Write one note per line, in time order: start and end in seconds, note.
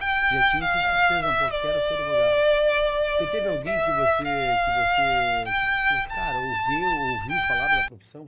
0.00 0.61 G5
0.61 1.21 F5
1.21 1.50 E5
1.50 3.62 D5
3.66 4.24 E5
4.24 5.45 F5
5.45 6.06 G5
6.09 7.28 A5
7.28 7.88 G5